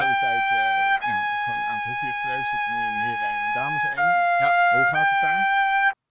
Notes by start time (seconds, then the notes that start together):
0.00 G5
1.01 G#5
3.97 F5
4.94 G5